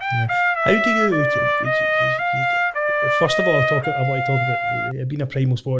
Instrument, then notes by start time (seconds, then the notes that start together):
trumpet
0.00 G5
0.28 F5
0.55 E5
1.11 D5
1.64 D#5
2.18 F5
2.74 D5
3.26 D#5
3.83 F5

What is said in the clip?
Yeah. How do you, you, you, you first of all, I talk. I want to talk about being a primal sport.